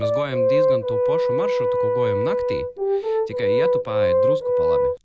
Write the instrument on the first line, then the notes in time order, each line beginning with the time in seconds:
horn
0.00 D5
0.30 C5
0.81 B4
2.76 G4
3.02 A4
3.30 B4
3.86 C5
4.40 B4